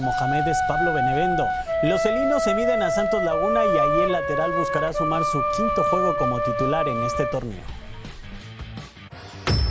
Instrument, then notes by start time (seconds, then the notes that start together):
flute
0.00 F#5
1.66 E5
3.29 D5
4.07 C#5
4.93 D5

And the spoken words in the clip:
Mohamed es Pablo Benevendo. Los celinos se miden a Santos Laguna y ahí el lateral buscará sumar su quinto juego como titular en este torneo.